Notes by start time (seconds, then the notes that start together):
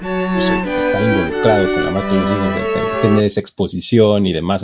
0.00 F#3 F#4 C#5 A5
0.33 E4
0.63 B3 D4 B4 G5
0.96 C#4 E4
1.28 D4 F#4 A4 F#5
1.63 D5
1.95 G3 B4 E5
2.57 A3 A4 C#5
2.93 G4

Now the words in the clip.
pues, estar involucrado con la marca de los hijos, el tener esa exposición y demás